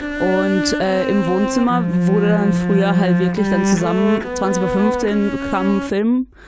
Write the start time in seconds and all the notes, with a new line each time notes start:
0.00 D4
0.83 C4
1.68 F3
3.35 G3
3.79 A3
4.23 B3
5.09 C#4